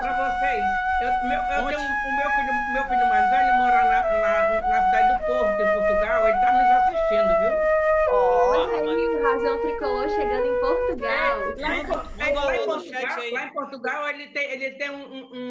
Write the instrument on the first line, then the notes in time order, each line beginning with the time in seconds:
flute
0.00 F#5
1.74 G#5
2.87 F#5
4.02 E5
4.60 F#5
5.19 D#5
6.06 E5
6.33 F#5
6.92 E5
7.49 D#5
8.07 B4
8.66 A#4
9.80 G#4
10.36 B4
11.00 C#5